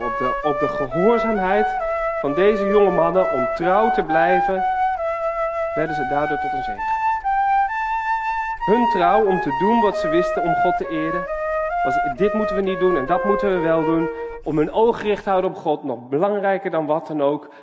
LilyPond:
\new Staff \with { instrumentName = "flute" } { \time 4/4 \tempo 4 = 133 cis''4 d''4 e''4 fis''4 | e''4 d''2 e''4 | fis''4 g''4 fis''4 e''4~ | e''4 fis''2 a''4 |
g''4 a''2 ais''4 | g''8 gis''8 ais''4 dis''4 f''4 | cis''4 dis''4 f''4 dis''4 | cis''4 c''4 ais'2 | }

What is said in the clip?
Op de, op de gehoorzaamheid van deze jonge mannen om trouw te blijven, werden ze daardoor tot een zegen. Hun trouw om te doen wat ze wisten om God te eren, was dit moeten we niet doen en dat moeten we wel doen. Om hun oog gericht te houden op God, nog belangrijker dan wat dan ook.